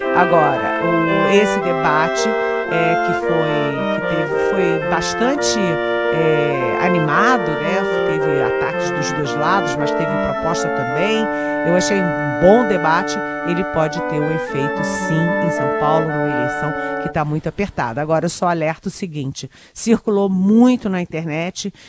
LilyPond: <<
  \new Staff \with { instrumentName = "clarinet" } { \time 4/4 \tempo 4 = 112 c''2 d''4 e''4~ | e''4 f''4 d''4 dis''8 d''8 | c''2 d''2~ | d''16 c''4 d''2 c''8.~ |
c''4~ c''16 d''4 e''4. f''16~ | f''8. fis''2.~ fis''16~ | fis''2~ fis''8 g''8 a''4~ | a''4 e''4 fis''2 | }
  \new Staff \with { instrumentName = "trumpet" } { \time 4/4 g'4 a'8 c''4 b'8 c''4~ | c''2 ais'2~ | ais'4 a'4 ais'2~ | ais'16 c''4 ais'2~ ais'8.~ |
ais'16 a'4 f'4 ais'4 a'8.~ | a'1~ | a'2 b'4 a'4~ | a'1 | }
  \new Staff \with { instrumentName = "horn" } { \time 4/4 e'2 g'2~ | g'4 f'2 dis'8 f'8 | g'4 f'2.~ | f'2~ f'16 g'4.~ g'16~ |
g'16 f'8 c'8 d'2 cis'8.~ | cis'16 d'2.~ d'8.~ | d'2. cis'4 | d'4. cis'8 d'4 cis'4 | }
  \new Staff \with { instrumentName = "bassoon" } { \time 4/4 c'8 b8 a4 g4 c'4 | ais4 a4 ais8 a8 g8 f8 | dis4 f4 ais,4~ ais,16 ais8.~ | ais16 a4 ais8 a8 g8 f8 dis8.~ |
dis16 f4 ais,4 a8 g8 a8.~ | a16 d2.~ d8.~ | d4 d'4 b4 a8 g8 | fis8 g8 a4 d2 | }
>>